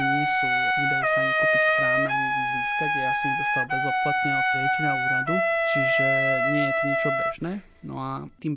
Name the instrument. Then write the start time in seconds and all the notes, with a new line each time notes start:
trumpet
0.00 F#5
1.02 D#5
2.08 G#5
3.69 F#5
5.26 E5